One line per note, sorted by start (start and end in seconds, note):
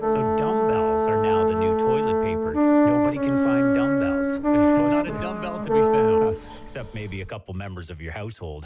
0.00 2.52 A3
2.52 3.13 D4
3.13 4.40 C#4
4.42 5.05 D4
5.06 5.67 G#3
5.67 6.30 A3